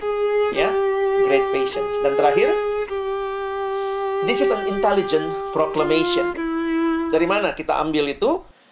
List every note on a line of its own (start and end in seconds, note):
0.00 0.55 G#4
0.55 1.70 G4
1.73 2.88 G#4
2.88 5.76 G4
5.77 6.35 F4
6.36 7.51 E4